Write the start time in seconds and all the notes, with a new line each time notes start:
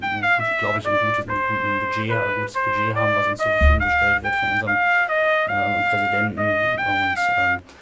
0.01 G5
0.22 F5
0.40 E5
0.84 D5
1.28 C5
2.08 B4
2.54 C5
2.94 D5
3.39 D#5
3.79 F5
4.23 G5
4.66 F5
5.08 D#5
5.48 F5
6.36 D#5
6.77 G5
7.16 F5